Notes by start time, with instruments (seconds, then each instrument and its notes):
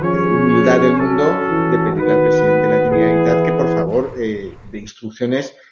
0.00 tuba F3, trombone C#4, horn G#4, trumpet C#5
0.99 tuba F#3, horn F#4, trumpet A4
1.48 tuba E3
1.93 tuba D#3, trombone B3, trumpet B4
2.91 tuba E3, horn E4, trumpet G#4